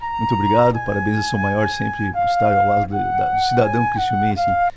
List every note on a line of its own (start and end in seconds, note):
0.00 0.72 A#5
0.73 2.13 G#5
2.13 2.86 F5
2.90 3.62 F#5
3.62 3.96 G#5
3.96 4.32 F#5
4.36 4.70 F5